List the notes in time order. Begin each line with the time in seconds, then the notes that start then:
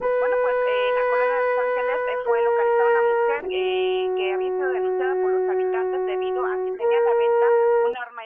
0.01 B4
2.25 A#4
3.43 F#4
6.80 A#4